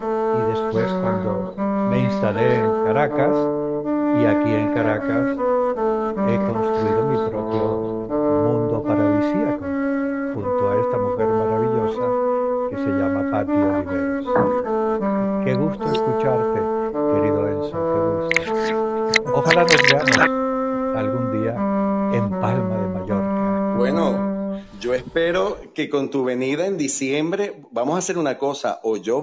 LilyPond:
\new Staff \with { instrumentName = "bassoon" } { \time 4/4 \tempo 4 = 78 a4 fis4 g4 a4 | d4 d'4. cis'8 b8 a8 | g8 a4 a,4 d4 d'8~ | d'8 cis'4 b4 a4 b8~ |
b8 cis'4 d'8 cis'8 b8 a8 g8~ | g8 a4. d4 e4 | a4 b4 c'2 | g4 fis4 g2 | }